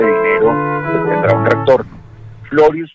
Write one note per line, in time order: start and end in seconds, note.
0.00 0.42 A3
0.00 0.42 E4
0.00 0.84 A4
0.00 0.43 C5
0.43 0.85 D3
0.43 0.84 F4
0.43 1.29 B4
0.84 1.24 E3
0.84 1.05 E4
0.84 1.25 G#4
1.06 1.26 D4
1.24 1.66 A2
1.24 1.68 C#4
1.24 1.67 E4
1.24 1.71 A4